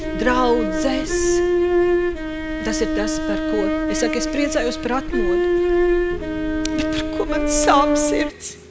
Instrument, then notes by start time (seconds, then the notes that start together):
viola
0.00 D#4
1.08 F4
2.14 D#4
5.10 F4
6.20 D#4
7.27 D4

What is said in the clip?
draudzes. Tas ir tas, par ko es saku, es priecājos par atmodu. Bet par ko man sāp sirds?